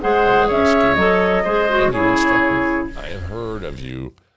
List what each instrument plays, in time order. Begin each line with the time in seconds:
0.00 bassoon G#3, clarinet G#4, oboe C5, flute F#5
0.47 bassoon C#4, oboe C#5, flute E5
0.94 bassoon F#3, clarinet A4, flute D#5
1.44 bassoon G#3, clarinet G#4, oboe C5
1.69 clarinet F#4
1.91 bassoon C#3, clarinet E4, oboe G#4, flute C#5